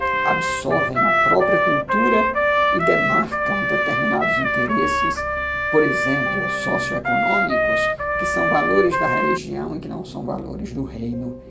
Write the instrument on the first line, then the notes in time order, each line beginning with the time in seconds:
trumpet
0.00 C5
0.70 D5
0.94 E5
1.39 D5
1.88 C5
2.34 D5
2.79 E5
3.30 D5
4.20 E5
4.44 D5
4.68 C#5
5.16 D5
7.03 F5
7.49 D#5
7.99 D5
8.91 C5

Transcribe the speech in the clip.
absorvem a própria cultura e demarcam determinados interesses, por exemplo, socioeconômicos, que são valores da religião e que não são valores do reino